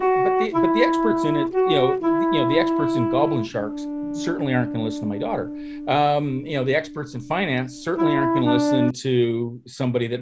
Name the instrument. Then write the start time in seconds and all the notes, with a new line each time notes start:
saxophone
0.00 F#4
0.50 E4
1.50 F#4
1.99 E4
3.47 D4
7.93 E4
8.43 D4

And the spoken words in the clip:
but the but the experts in it you know the, you know the experts in goblin sharks certainly aren't going to listen to my daughter um, you know the experts in finance certainly aren't going to listen to somebody that